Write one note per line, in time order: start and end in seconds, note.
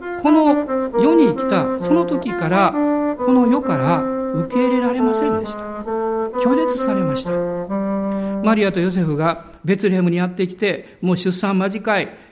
0.00 0.23 F4
0.24 0.43 E4
0.43 0.66 D4
0.66 0.89 C4
0.92 1.34 A#3
1.34 1.79 C4
1.79 2.24 F3
2.26 2.49 F4
2.50 2.71 E4
2.71 3.16 D4
3.16 3.60 B3
3.60 4.49 C4
4.49 4.94 B3
4.97 5.42 A3
5.42 5.84 G#3
5.84 6.29 A3
6.32 6.76 B3
6.76 7.21 C4
7.24 7.68 F3
7.68 8.58 G3